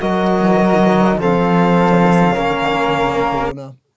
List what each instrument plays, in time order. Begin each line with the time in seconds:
0.00 cello F#3, trombone F#4, flute A#4, violin D#5
1.18 cello F3, trombone C4, flute A4, violin F5
2.34 cello A#3, trombone C#4, flute A#4